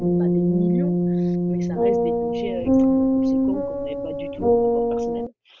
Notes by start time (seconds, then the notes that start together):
0.00 F3
1.75 A#3
2.65 C4
3.52 C#4
4.41 A#3